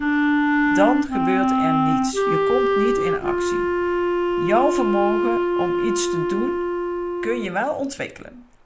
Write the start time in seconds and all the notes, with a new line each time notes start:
0.00 D4
1.08 C4
2.13 G4
3.21 F4